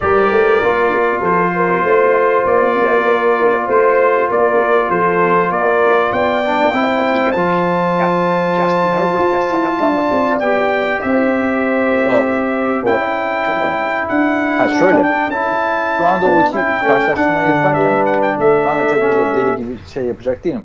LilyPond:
<<
  \new Staff \with { instrumentName = "trumpet" } { \time 4/4 \tempo 4 = 98 d''2 c''2 | d''2 c''4 d''4 | c''4 d''4 g''2 | a''1~ |
a''4 g''4 e''2~ | e''4 g''2 fis''4~ | fis''8 g''8 a''2 g''4 | fis''4 e''8 fis''16 g''16 e''2 | }
  \new Staff \with { instrumentName = "horn" } { \time 4/4 ais'2 a'8 ais'8 c''4~ | c''8 ais'4. c''4 ais'4 | a'4 ais'4 d''4 c''4~ | c''1 |
d''2 c''2~ | c''4 a'2.~ | a'1~ | a'4 b'4 a'4. g'8 | }
  \new Staff \with { instrumentName = "trombone" } { \time 4/4 g'4 f'2.~ | f'1~ | f'2~ f'8 d'8 e'4 | f'1~ |
f'4 g'2.~ | g'4 e'2. | d'4 e'4. d'8 e'8 cis'8 | d'2. cis'4 | }
  \new Staff \with { instrumentName = "tuba" } { \time 4/4 g8 a8 ais4 f4 a4 | ais2 a4 ais4 | f4 ais4 b4 c'4 | f2. f'8 e'8 |
d'8 c'8 b4 c'2~ | c'4 cis'2 d'4~ | d'4 cis'4. b8 cis'8 a8 | d'8 d8 g4 a2 | }
>>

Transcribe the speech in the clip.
e, sürekli böyle Kore'den gelen QB'lerle o lafı yan yana koyup bakıyoruz öyle mi değil mi falan diye. Ya bu adam hazır gelmiş. Ya Justin Herbert ya sakatlanmasaydı Justin Herbert'tan daha iyi bir e, Oh. QB Oh. olarak çok Ben- alınırdı. Ha şöyle bu sene gerçi onu. şu anda o iki karşılaştırmayı yaparken ben de tabii burada deli gibi şey yapacak değilim.